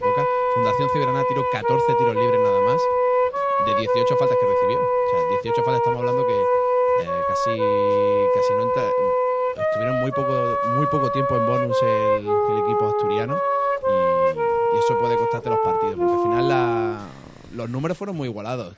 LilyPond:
\new Staff \with { instrumentName = "saxophone" } { \time 4/4 \tempo 4 = 113 b'2. ais'4 | b'2~ b'16 cis''4 b'8.~ | b'2~ b'16 ais'4 b'8.~ | b'4~ b'16 cis''4 b'4.~ b'16~ |
b'2 dis''4 cis''4~ | cis''2 c''4 gis'4~ | gis'4 cis''4 c''4 ais'4~ | ais'4 a'4 f'2 | }